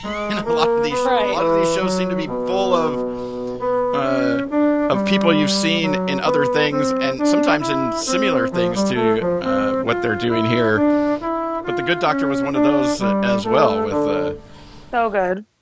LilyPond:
\new Staff \with { instrumentName = "bassoon" } { \time 4/4 \tempo 4 = 134 gis4 ais4 b4 e4 | fis4 b,2. | b4 cis'4 d'4 g4~ | g4 fis4 b4 c'4 |
d'4 e'4 c'4 f8 g8 | a8 f8 c'4 f'4 e'4 | d'4 e'4 f'4 cis'4 | d'4 g4 a4 d4 | }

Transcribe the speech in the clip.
in a lot of these shows. Right. A lot of these shows seem to be full of uh, of people you've seen in other things, and sometimes in similar things to uh, what they're doing here. But the Good Doctor was one of those uh, as well. With uh... so good.